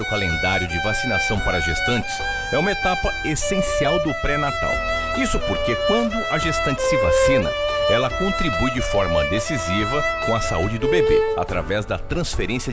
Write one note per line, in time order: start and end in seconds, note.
0.00 0.67 F#5
0.69 1.36 G5
1.36 2.02 F#5
2.02 3.37 G5
3.41 4.06 D5
4.06 5.40 E5
5.40 6.08 D5
6.10 6.77 E5
6.77 7.41 C5
7.41 8.09 D5
8.09 8.77 E5
8.78 9.44 D5
9.44 10.79 E5
10.79 11.46 A4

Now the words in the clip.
o calendário de vacinação para gestantes é uma etapa essencial do pré-natal. Isso porque quando a gestante se vacina, ela contribui de forma decisiva com a saúde do bebê, através da transferência